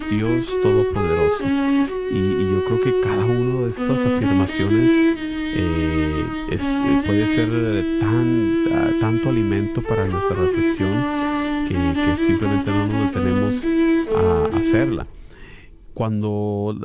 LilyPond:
\new Staff \with { instrumentName = "viola" } { \time 4/4 \tempo 4 = 128 dis'8 e'8 fis'4 gis'4 cis'4 | fis'1 | b4 cis'8 dis'8 e'4 dis'4~ | dis'2 cis'4 dis'4 |
e'1~ | e'4 a'8 g'8 fis'8 e'8 d'4~ | d'4 cis'8 d'8 e'8 cis'8 d'8 cis'8 | b4 e'4 a4 e'4 | }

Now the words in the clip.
Dios todopoderoso. Y, y yo creo que cada una de estas afirmaciones eh, es, puede ser tan, uh, tanto alimento para nuestra reflexión que, que, simplemente no nos detenemos a hacerla. Cuando